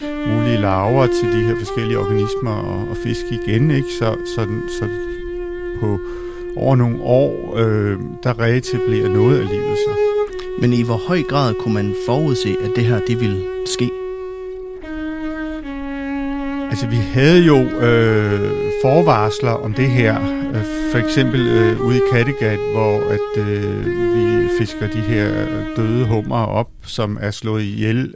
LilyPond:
\new Staff \with { instrumentName = "viola" } { \time 4/4 \tempo 4 = 73 d'4 f'4 g'4 f'4~ | f'1~ | f'2~ f'8 fis'4 gis'8~ | gis'8 fis'2.~ fis'8~ |
fis'2 dis'4 cis'4~ | cis'4 dis'4 gis'2 | cis'4 dis'4 f'8 g'8 gis'4~ | gis'4 f'4 dis'2 | }